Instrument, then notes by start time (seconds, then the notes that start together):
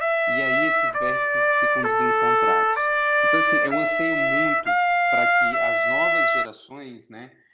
trumpet
0.00 E5
0.94 D5
1.84 A4
2.76 D5
3.70 E5
4.66 F5
5.53 E5